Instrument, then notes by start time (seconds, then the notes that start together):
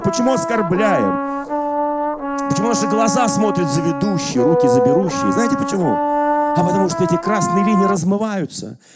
trombone
0.00 E4
0.74 C#4
1.47 D4
2.17 C#4
4.34 B3
5.08 C#4
5.80 D4
6.89 E4
7.24 F4